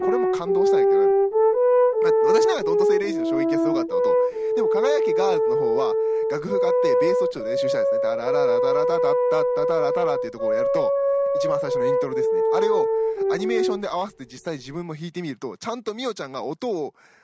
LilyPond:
\new Staff \with { instrumentName = "horn" } { \time 4/4 \tempo 4 = 139 fis'4 g'2 a'8 b'8~ | b'8 a'4. gis'4 e'4~ | e'4 b'4 a'2~ | a'2. b'4~ |
b'4 cis''2 b'4~ | b'1 | cis''2. b'4 | a'2~ a'8 g'8 fis'4 | }